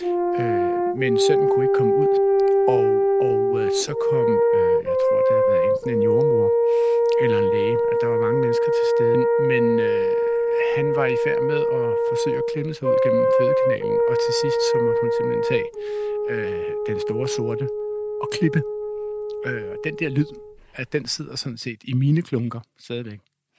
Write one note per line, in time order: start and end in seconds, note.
0.00 0.96 F4
0.96 3.87 G4
3.87 4.84 A#4
4.84 5.81 C5
5.82 12.82 A#4
12.82 13.79 C5
13.80 15.73 A#4
15.73 20.56 G#4